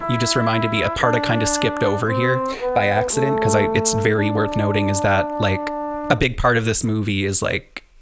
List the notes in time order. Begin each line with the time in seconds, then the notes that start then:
0.00 E4
1.01 D4
2.05 C4
2.57 B3
3.12 A3
4.13 D4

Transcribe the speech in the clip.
You just reminded me a part I kind of skipped over here by accident because I it's very worth noting is that like a big part of this movie is like